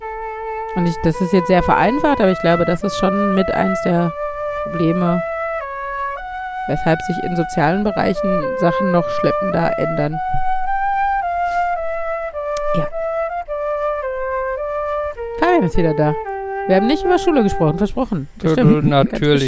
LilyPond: \new Staff \with { instrumentName = "flute" } { \time 4/4 \tempo 4 = 107 a'2 b'2 | e''4 d''4 e''4 d''4~ | d''4 e''4 cis''4 fis''4~ | fis''2 e''8 d''8 c''4 |
d''4 e''4 fis''4 g''4 | f''4 e''4 d''4 e''8. f''16 | d''4 c''4 d''4 ais'4 | a'4 g'2. | }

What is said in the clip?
Und ich, das ist jetzt sehr vereinfacht, aber ich glaube, das ist schon mit eins der Probleme, weshalb sich in sozialen Bereichen Sachen noch schleppender ändern. Ja. Fabian ist wieder da. Wir haben nicht über Schule gesprochen, versprochen. Bestimmt. natürlich.